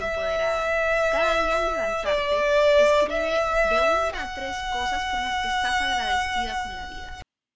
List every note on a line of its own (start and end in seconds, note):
0.00 2.05 E5
2.05 3.08 D5
3.09 4.12 E5
4.13 7.22 F#5